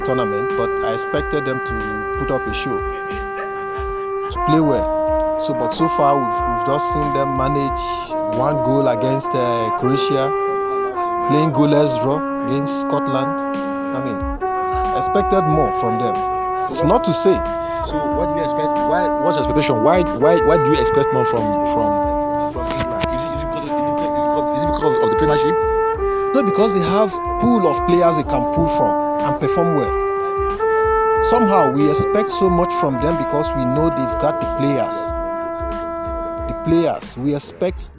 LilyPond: \new Staff \with { instrumentName = "trombone" } { \time 4/4 \tempo 4 = 52 g'2.~ g'8. f'16 | dis'4 f'2 dis'4 | f'8 g'4 f'8 dis'8 cis'4.~ | cis'8 fis'2 e'4 d'8~ |
d'4. a'4 d'4 e'8~ | e'8 d'4 a'4 g'4 f'8~ | f'8 d'4 g'4 a'4 g'8 | f'8 e'2.~ e'8 | }